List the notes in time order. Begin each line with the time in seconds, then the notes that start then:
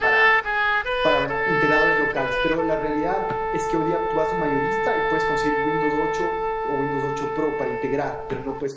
0.00 A4
0.44 G#4
0.85 B4
1.28 A4
2.15 B4
2.57 A4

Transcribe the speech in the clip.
para para integradores locales, pero la realidad es que hoy día tú vas a un mayorista y puedes conseguir Windows 8 o Windows 8 Pro para integrar, pero no puedes